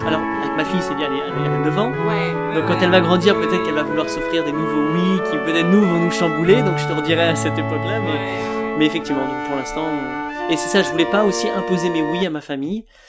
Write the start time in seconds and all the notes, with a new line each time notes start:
0.00 A3 C#4 E4 A4
0.33 G#3
0.63 F#3 F#4
0.98 A4
1.29 D3 F#4 B4
1.89 E3 E4 G#4
2.29 D4
2.57 A2 C#4 E4 A4
3.20 A3 E4 A4 C#5
3.86 G#3 B4
4.51 A3 A4 C#5
4.84 G#3
5.15 F#3 A3 D5
5.48 B3
5.81 A3 C#4 E5
6.44 D3 D4 F#5
7.07 A2 C#4 E5
8.37 A3
9.02 D4 F#5
10.29 F4 D5 A5
10.97 A#3 A#5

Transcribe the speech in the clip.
Alors, avec ma fille, c'est dire, elle, elle, a 9 ans. Ouais, Donc, quand elle va grandir, peut-être qu'elle va vouloir s'offrir des nouveaux oui, qui peut-être nous vont nous chambouler. Donc, je te redirai à cette époque-là. Mais, mais effectivement, donc pour l'instant, et c'est ça, je voulais pas aussi imposer mes oui à ma famille